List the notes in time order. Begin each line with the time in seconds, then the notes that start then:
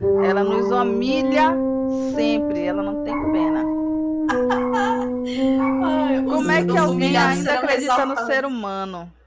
0.00 G3
1.06 C4
2.13 D4
3.22 D#4
4.29 B3
5.36 C4
6.43 F3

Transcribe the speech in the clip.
Ela nos humilha sempre, ela não tem pena. Ai, Como os- é que alguém ainda acredita no ser humano?